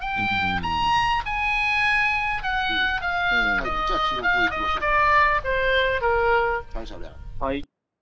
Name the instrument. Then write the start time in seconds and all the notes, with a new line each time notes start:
oboe
0.00 G5
0.62 A#5
1.25 G#5
2.42 F#5
3.01 F5
3.64 D#5
4.22 F5
4.50 D#5
4.80 D5
5.44 C5
6.01 A#4